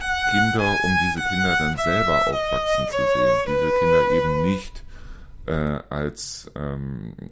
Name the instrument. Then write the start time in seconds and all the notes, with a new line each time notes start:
violin
0.00 F#5
0.58 G#5
1.16 F#5
1.77 E5
2.32 D#5
2.91 C#5
3.46 B4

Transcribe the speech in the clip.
Kinder, um diese Kinder dann selber aufwachsen zu sehen. Diese Kinder eben nicht äh, als ähm,